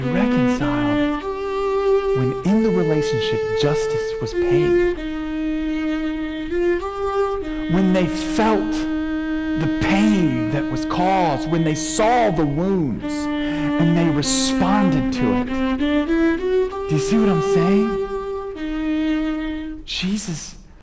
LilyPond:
\new Staff \with { instrumentName = "viola" } { \time 4/4 \tempo 4 = 97 b4 d'4 g'2 | a'2. f'4 | dis'2~ dis'8 f'8 g'4 | dis'1~ |
dis'1~ | dis'4 d'2 c'4~ | c'8 b8 c'8 d'8 e'8 fis'8 g'4~ | g'2 dis'2 | }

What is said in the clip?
reconciled when in the relationship justice was paid. When they felt the pain that was caused, when they saw the wounds and they responded to it. Do you see what I'm saying? Jesus